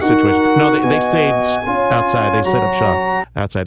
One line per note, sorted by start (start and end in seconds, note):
0.00 0.82 D#4
0.00 1.62 F#4
0.00 0.82 A#4
0.00 0.81 F#5
0.82 1.63 B3
0.82 1.65 D#5
0.82 2.44 G#5
1.65 2.44 C#4
1.65 2.45 F4
1.65 3.24 C#5
2.44 3.24 F#3
2.44 3.24 F#4
2.44 3.24 A#5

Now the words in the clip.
situation. No, they, they stayed outside. They set up shop outside.